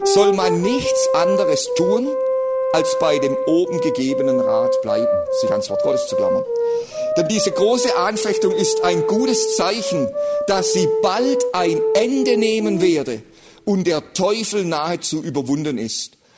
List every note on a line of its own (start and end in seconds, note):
0.00 0.39 G4
0.39 0.59 A4
0.61 0.81 B4
0.82 1.63 C5
1.64 2.03 B4
2.03 3.63 C5
3.63 4.04 B4
4.07 4.85 C5
4.85 5.26 D5
5.26 5.66 C5
5.68 6.08 D5
6.08 6.45 C5
6.45 6.86 A#4
6.91 7.32 D#5
7.34 7.51 D5
7.51 7.67 C5
7.67 8.07 B4
8.11 9.74 A4
9.74 10.11 C#5
10.11 10.52 D5
10.53 11.14 A4
11.15 11.55 B4
11.56 12.13 A4
12.13 12.53 G#4
12.59 13.00 E4